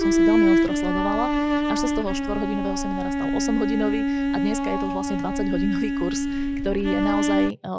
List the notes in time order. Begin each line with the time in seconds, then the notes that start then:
0.00 E4
0.68 D4
2.07 C#4
6.84 D4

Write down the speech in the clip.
som si veľmi ostro sledovala. Až sa z toho 4-hodinového seminára stal 8-hodinový a dneska je to už vlastne 20-hodinový kurz, ktorý je naozaj e,